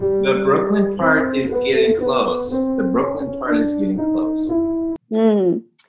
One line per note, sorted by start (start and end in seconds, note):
0.00 0.98 G3
0.98 1.48 C4
1.51 1.73 B3
1.73 1.97 A3
1.99 2.49 B3
2.50 2.99 C4
2.99 3.46 C#4
3.46 3.95 D4
3.98 4.47 D#4
4.49 4.96 E4